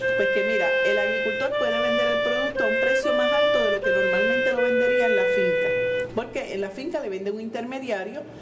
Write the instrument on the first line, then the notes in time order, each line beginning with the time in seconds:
clarinet
0.00 C5
1.51 D5
2.55 C5
3.03 D5
3.82 C5
4.56 B4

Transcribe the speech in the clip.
Pues que mira, el agricultor puede vender el producto a un precio más alto de lo que normalmente lo vendería en la finca. Porque en la finca le vende un intermediario,